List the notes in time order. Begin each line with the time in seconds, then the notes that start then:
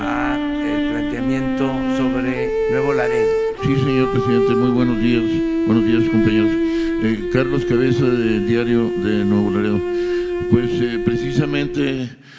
0.00 D4
1.16 C4
2.35 A4
3.57 G4
4.77 E4
7.17 F4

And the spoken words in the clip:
a el planteamiento sobre Nuevo Laredo. Sí, señor presidente. Muy buenos días. Buenos días, compañeros. Eh, Carlos Cabeza, del Diario de Nuevo Laredo. Pues eh, precisamente,